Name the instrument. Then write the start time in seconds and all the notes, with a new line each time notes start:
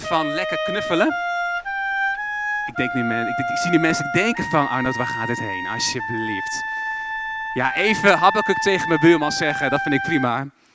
clarinet
0.02 D#5
1.08 F5
1.64 G5
2.16 G#5
2.74 F5
4.34 A#5
5.97 A5
7.59 G5
7.86 A5
9.20 G5